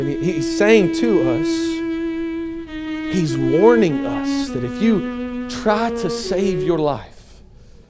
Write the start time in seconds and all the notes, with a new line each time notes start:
0.00 E4
2.67 D#4
3.27 E4
3.89 C#4
4.47 B3
5.66 A#3
6.23 F#3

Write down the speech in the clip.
And he, he's saying to us, he's warning us that if you try to save your life,